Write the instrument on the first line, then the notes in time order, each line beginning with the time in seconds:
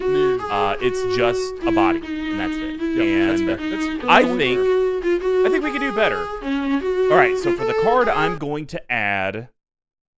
viola
0.00 F#4
0.38 G#4
0.79 F#4
1.61 E4
2.02 D#4
2.79 E4
3.57 D#4
4.01 B3
4.41 F#4
5.03 F4
5.20 F#4
5.62 G#4
6.41 C#4
6.80 F#4
7.43 F4
7.58 A4
8.01 G#4